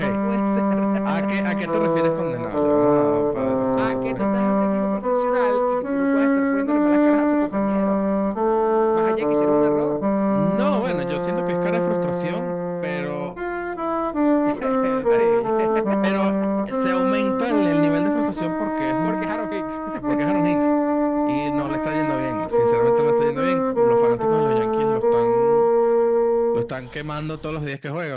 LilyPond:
\new Staff \with { instrumentName = "bassoon" } { \time 4/4 \tempo 4 = 72 g2 e4 d4 | c4 g4 b4 cis'4 | d'4 g4 a4 d4 | g4 f2. |
f'8 e'8 d'8 c'8 ais8 a8 g4 | c'4 d'4 dis'2 | d'2 dis'4 ais4 | c'8 ais8 a4 ais2 | }